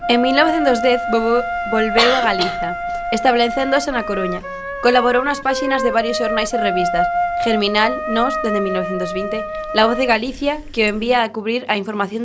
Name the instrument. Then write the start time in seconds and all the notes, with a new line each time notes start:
flute
0.00 F5
3.88 D#5
4.42 C#5
5.45 C5
5.97 D#5
6.49 F5
7.63 D#5